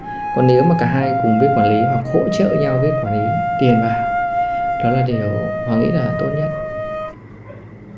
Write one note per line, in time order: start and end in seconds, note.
0.00 1.00 G#5
1.00 2.02 F5
2.03 3.04 D#5
3.04 5.08 F5
5.08 7.12 D#5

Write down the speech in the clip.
Còn nếu mà cả hai cùng biết quản lý hoặc hỗ trợ nhau biết quản lý tiền vào, đó là điều hòa nghĩ là tốt nhất.